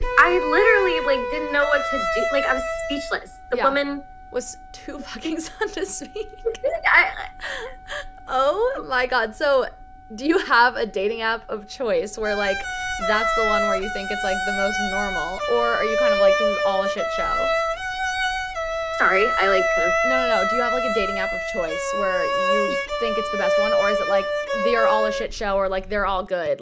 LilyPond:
\new Staff \with { instrumentName = "violin" } { \time 4/4 \tempo 4 = 76 b'2 e''2 | fis''1~ | fis''1~ | fis''2.~ fis''8 g''8 |
fis''8 e''4 fis''2 d''8~ | d''4. e''4 fis''4 e''8~ | e''2.~ e''8 cis''8~ | cis''4 d''2 cis''4 | }